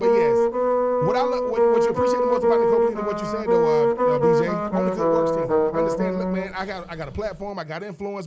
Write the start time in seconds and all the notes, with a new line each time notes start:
0.00 A#3
0.51 B3
1.55 A#3
1.94 B3
2.40 A#3
2.94 G#3
3.45 A#3
3.96 B3
4.19 A#3
4.45 G#3
4.71 F#3
4.96 E3
5.48 D#3
5.71 E3
5.97 F#3